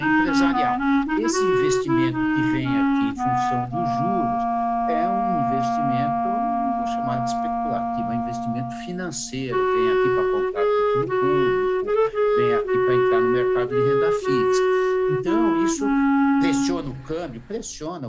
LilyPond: \new Staff \with { instrumentName = "clarinet" } { \time 4/4 \tempo 4 = 114 dis'8 cis'8 b8 cis'8 dis'16 e'16 fis'4 e'8 | dis'4 cis'4 b4 ais4~ | ais1~ | ais1~ |
ais2 fis'2 | gis'4 fis'4. gis'16 a'16 gis'4 | fis'2 gis'4 fis'4~ | fis'4 e'4 cis'2 | }